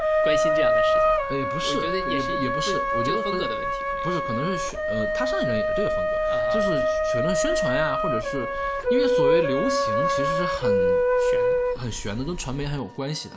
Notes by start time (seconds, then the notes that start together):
0.00 D#5
1.18 C#5
4.73 D#5
8.23 C#5
8.83 B4
9.42 C#5
10.61 B4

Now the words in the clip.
关心这样的事情。呃，也不是，我觉得也是不也不是，我觉得风格的问题，可能不是，可能是宣呃，他上一张也是这个风格，就是可能宣传呀、或者是因为所谓流行其实是很悬。很悬的，跟传媒很有关系的。